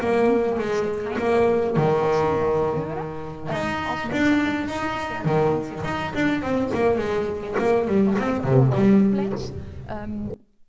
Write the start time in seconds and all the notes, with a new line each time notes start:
0.00 A#3
0.58 G#3
1.18 A#3
1.76 D#3
3.52 D#4
4.11 D4
4.67 D#4
5.24 D#3
5.84 D#4
6.14 D4
6.42 C4
6.74 A#3
6.97 G#3
7.58 A#3
7.87 G3
8.18 C4
8.44 C3
8.74 G3